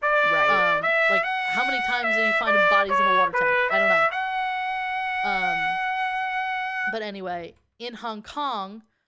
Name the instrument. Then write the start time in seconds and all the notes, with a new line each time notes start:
trumpet
0.02 D5
0.82 E5
1.23 F#5
2.03 E5
2.45 D5
2.89 C#5
3.33 B4
3.69 E5
4.11 F#5